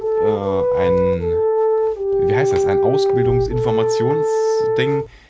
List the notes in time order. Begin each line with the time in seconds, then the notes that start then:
0.00 A4
0.41 B4
1.19 A4
1.96 G4
3.50 A4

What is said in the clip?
äh, ein, wie heißt das, ein Ausbildungsinformationsding